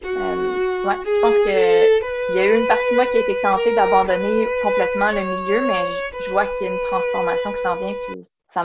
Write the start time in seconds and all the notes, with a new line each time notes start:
0.03 F#4
1.04 G#4
1.53 A4
2.01 B4
3.54 A#4
4.08 B4
5.09 C#5
6.12 B4